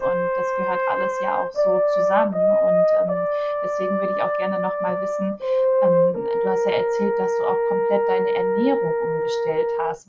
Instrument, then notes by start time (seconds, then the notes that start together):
horn
0.00 C5
1.54 D5
2.32 D#5
3.08 D5
5.40 C5
6.14 A#4